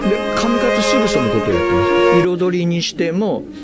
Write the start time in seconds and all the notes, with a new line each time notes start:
0.00 G#3 G#4 C5 D#5
1.49 A#3 F4 A#4 C#5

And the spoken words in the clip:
で上勝すぐそのことをやってます。彩りにしても